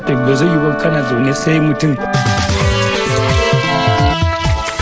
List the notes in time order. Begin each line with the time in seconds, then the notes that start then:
0.00 D3 A3 F#4 D5
1.96 G3 B3 G4
2.50 G4 B4
3.06 C4 C5 E5
3.35 A#3
3.64 A3 C4 F5
3.93 D4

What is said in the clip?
To ba zai yi ba kana zaune sai mutum